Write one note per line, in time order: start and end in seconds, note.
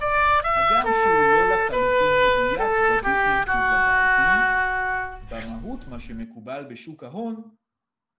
0.00 0.43 D5
0.43 0.83 E5
0.83 1.70 A4
1.72 2.58 B4
2.58 3.02 A4
3.02 3.46 G4
3.46 5.20 F#4